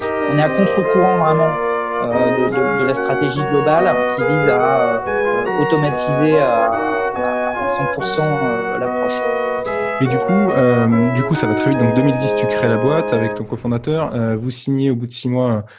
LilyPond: <<
  \new Staff \with { instrumentName = "trumpet" } { \time 4/4 \tempo 4 = 143 dis''2. d''4~ | d''4 dis''4 f''4 fis''4 | cis''4 dis''4 f''4 fis''4 | gis''4 ais''4 gis''2 |
fis''4 gis''2 fis''4~ | fis''4 dis''2 e''4 | fis''8 f''8 dis''4 e''4 fis''4 | gis''1 | }
  \new Staff \with { instrumentName = "horn" } { \time 4/4 ais'4 c''2 ais'4~ | ais'4 gis'2 fis'4 | ais'4 b'2 cis''4 | b'4 ais'4 dis''4 cis''8 b'8 |
ais'4 dis''4 cis''8 b'8 ais'4~ | ais'4 b'2. | cis''4. b'8 ais'8 gis'8 fis'4 | gis'8 ais'8 c''2. | }
  \new Staff \with { instrumentName = "trombone" } { \time 4/4 g'2 f'2~ | f'4 dis'4 cis'2 | fis'2 gis'4 fis'4~ | fis'8 f'8 fis'2 f'4 |
fis'2 f'4 fis'4~ | fis'2. gis'4 | fis'2 e'4 dis'4~ | dis'1 | }
  \new Staff \with { instrumentName = "tuba" } { \time 4/4 dis'8 d'8 c'8 ais8 a4 ais4~ | ais4 c'4 cis'4 ais4 | fis4 b4 ais8 gis8 ais4 | gis4 fis4 b4 cis'4 |
dis'8 cis'8 b4 cis'4 fis4~ | fis4 b4 ais4 gis4 | ais4 b4 cis'4 dis'4 | b4 gis2. | }
>>